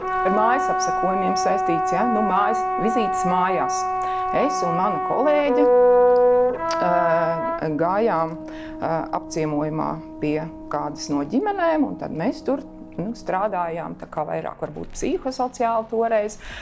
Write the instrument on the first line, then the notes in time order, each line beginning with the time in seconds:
trombone
0.00 F#4
5.45 B3
6.54 E4
7.62 D#4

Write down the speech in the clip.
ar mājas apsakojumiem saistīts, ja? nu, mājas, vizītes mājās. Es un mana kolēģe uh, gājām uh, apciemojumā pie kādas no ģimenēm, un tad mēs tur nu, strādājām vairāk, varbūt psihosociāli toreiz.